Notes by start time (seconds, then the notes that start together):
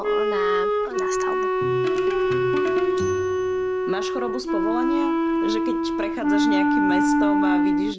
0.00 G#4
0.90 F#4
4.44 E4
6.19 D4